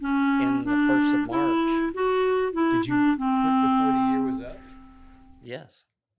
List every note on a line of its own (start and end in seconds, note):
0.00 0.63 C#4
0.63 1.27 D4
1.29 1.92 E4
1.93 2.52 F#4
2.52 2.84 E4
2.86 3.17 D4
3.17 4.43 C4